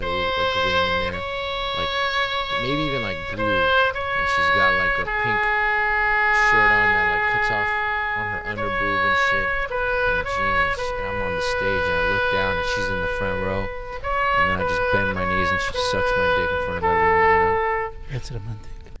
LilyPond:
\new Staff \with { instrumentName = "oboe" } { \time 4/4 \tempo 4 = 107 c''2 cis''2~ | cis''2 c''4 cis''4~ | cis''4 gis'2.~ | gis'2.~ gis'16 cis''8.~ |
cis''4~ cis''16 b'4 cis''4 b'8.~ | b'1~ | b'4 cis''4 b'4 cis''4 | b'2 a'2 | }